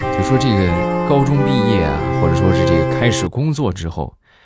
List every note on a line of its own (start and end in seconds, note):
0.00 0.67 C4
0.00 0.64 D#4
0.00 0.64 G4
0.00 1.31 C5
0.64 1.30 F3
0.64 2.00 D4
0.64 1.30 G#4
1.30 1.95 G3
1.30 3.27 G4
1.30 1.97 B4
1.96 3.27 C3
1.96 3.27 E4
1.96 3.27 C5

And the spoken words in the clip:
就说这个高中毕业啊，或者说是这个开始工作之后，